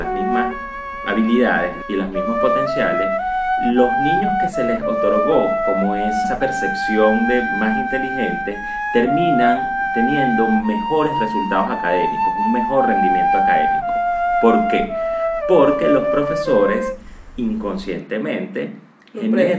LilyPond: \new Staff \with { instrumentName = "flute" } { \time 4/4 \tempo 4 = 113 fis'4 cis''2. | d''4 e''4 fis''4 g''4 | fis''8 e''8 d''4 e''4 fis''4 | g''1 |
gis''4 f''4 g''2 | ais''2 a''2 | g''2 f''2 | e''4 d''2 c''4 | }